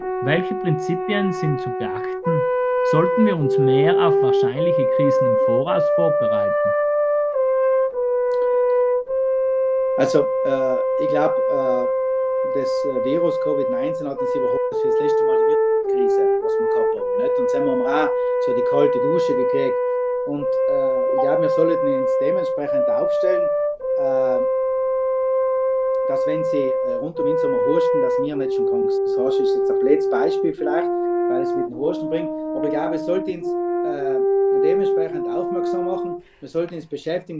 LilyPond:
\new Staff \with { instrumentName = "horn" } { \time 4/4 \tempo 4 = 53 fis'2 b'4 g'4 | c''4 d''4. c''8 b'4 | c''1~ | c''8 b'8 a'4 g'8 a'8 b'4~ |
b'2 c''2 | d''4 c''2. | b'4 g'2 f'4 | dis'4. f'8 g'4 f'4 | }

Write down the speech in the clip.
Welche Prinzipien sind zu beachten? Sollten wir uns mehr auf wahrscheinliche Krisen im Voraus vorbereiten? Also, äh, ich glaube, äh, das äh, Virus Covid-19 hat uns überholt, wir das letzte Mal die Wirtschaftskrise, was wir gehabt haben. Nicht? Und dann haben wir auch so die kalte Dusche gekriegt. Und äh, ich glaube, wir sollten uns dementsprechend aufstellen, äh, dass wenn sie äh, rund um uns herum husten, dass wir nicht schon krank sind. Das heißt, ist jetzt ein blödes Beispiel vielleicht, weil es mit dem Husten bringt. Aber ich glaube, es sollte uns dementsprechend aufmerksam machen. Wir sollten uns beschäftigen,